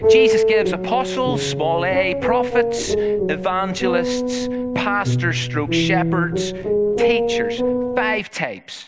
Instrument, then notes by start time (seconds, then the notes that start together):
tuba
0.01 A3
0.63 F#3
1.26 C#3
1.91 C#4
2.21 B3
2.51 A#3
2.88 G#3
3.18 F#3
3.80 B3
5.04 B2
5.68 E3
6.32 F#3
6.63 G#3
6.96 A#3
7.57 B3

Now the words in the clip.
Jesus gives apostles, small a, prophets, evangelists, pastors, stroke shepherds, teachers. Five types,